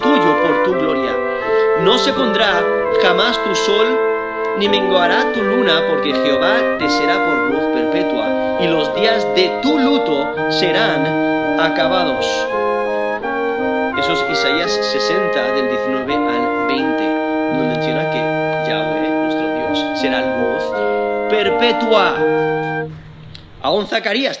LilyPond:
<<
  \new Staff \with { instrumentName = "trumpet" } { \time 4/4 \tempo 4 = 84 d''4 e''2 d''4 | c''2~ c''8 d''4.~ | d''8 dis''4 f''4 g''4.~ | g''8 f''2 g''4.~ |
g''4. gis''4 g''4 f''8~ | f''8 dis''2 f''4 g''8~ | g''1~ | g''4 f''2 g''4 | }
  \new Staff \with { instrumentName = "horn" } { \time 4/4 a'8 b'8 c''2~ c''8 b'8~ | b'8 a'2 g'8 a'8 b'8~ | b'8 c''4 ais'2 c''8~ | c''4. ais'2~ ais'8~ |
ais'8 c''2 ais'4 gis'8 | ais'8 c''2 ais'4.~ | ais'1 | c''2 ais'2 | }
  \new Staff \with { instrumentName = "trombone" } { \time 4/4 f'4 g'4 a'4. e'8~ | e'2~ e'8 d'4 g'8~ | g'4. f'4 dis'4.~ | dis'4. d'4 dis'4.~ |
dis'4. f'8 dis'8 cis'8 dis'8 f'8 | g'8 gis'2 f'4 dis'8~ | dis'1~ | dis'2 d'4 ais4 | }
  \new Staff \with { instrumentName = "tuba" } { \time 4/4 d'4 c'8 b8 a8 g8 fis8 gis8 | a2~ a8 b4 g8~ | g8 c'4 d'4 dis'8 d'8 c'8 | ais8 gis4 ais4 dis4 dis'8 |
d'8 c'8 ais8 gis4 ais8 c'8 cis'8~ | cis'8 gis2 d'4 dis'8~ | dis'8 dis2 dis'4 d'8 | c'8 ais8 gis4 ais4 dis4 | }
>>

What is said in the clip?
tuyo por tu gloria. No se pondrá jamás tu sol, ni menguará tu luna, porque Jehová te será por luz perpetua, y los días de tu luto serán acabados. Eso es Isaías 60 del 19 al 20, donde menciona que Yahweh, nuestro Dios, será luz perpetua. Aún Zacarías